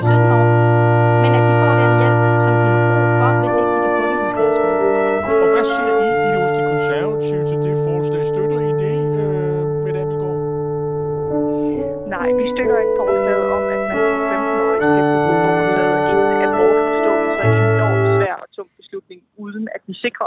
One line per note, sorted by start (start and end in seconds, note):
0.00 3.48 A#2
0.00 5.22 D4
0.00 4.37 F4
0.00 3.45 A#4
3.45 4.35 A#3
3.45 4.32 D5
4.35 4.78 A3
4.35 5.24 A#4
4.35 5.66 E5
4.78 5.21 G3
5.24 6.09 A3
5.24 6.06 C#4
5.24 12.16 A4
5.68 6.98 F5
6.06 11.30 D3
6.06 13.88 D4
6.98 13.06 F#5
11.30 11.73 D4
11.76 12.18 C#4
12.16 12.62 B3
12.16 13.89 B4
12.62 13.04 A3
13.04 13.91 G3
13.04 14.80 E5
13.92 14.80 A3
13.92 14.78 C#4
13.92 16.97 A4
14.78 15.24 D3
14.78 17.39 D4
14.78 16.52 F#5
15.24 15.64 E3
15.64 16.08 F#3
16.10 16.54 G3
16.52 17.41 A3
16.52 18.26 E5
16.97 17.40 E4
17.40 18.26 A2
17.40 18.26 C#4
17.40 17.84 A4
17.85 18.26 G4